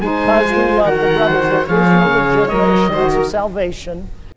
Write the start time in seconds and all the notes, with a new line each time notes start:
0.00 G#3 D#4 C5 G#5
0.45 F4
0.83 D#3 F#4 A#4 F#5
1.25 C5
1.66 F3 G#4 C#5 F5
2.05 C#3
2.48 F#3 A#4 D#5
2.88 D#3 F#4 C5
3.10 A#4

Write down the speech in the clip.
because we love the brothers. There is no legitimate assurance of salvation